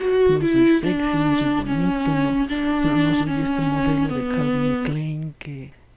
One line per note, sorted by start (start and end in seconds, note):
0.00 0.40 F#4
0.41 0.82 E4
0.83 1.65 D4
1.65 2.47 C#4
2.48 3.27 D4
3.27 4.09 C#4
4.09 4.91 B3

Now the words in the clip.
no soy sexy, no soy bonito, no, no, no soy este modelo de Calvin Klein que,